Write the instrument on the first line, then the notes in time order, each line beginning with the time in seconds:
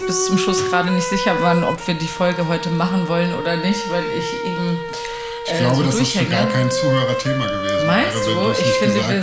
violin
0.00 F#4
0.86 B4
1.78 A#4
6.33 C5
7.24 D5
8.13 C5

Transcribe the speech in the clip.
bis zum Schluss gerade nicht sicher waren, ob wir die Folge heute machen wollen oder nicht, weil ich eben ich glaube, so das ist für gar kein Zuhörerthema gewesen. Meinst wäre, du? Ich finde, wir